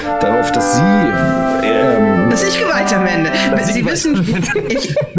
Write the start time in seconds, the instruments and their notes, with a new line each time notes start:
0.00 bassoon D4, clarinet D4, oboe A4, flute F5
0.54 bassoon B3, oboe G4
1.09 clarinet C4, bassoon C4, flute E5
1.63 bassoon A3, oboe A4
2.15 bassoon F3, flute D5
2.69 bassoon G3, clarinet B3, oboe G4
3.24 bassoon C3, clarinet G3, flute E5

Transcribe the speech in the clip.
darauf, dass Sie. Ähm, Dass ich Gewalt anwende. Dass Sie wissen, ich,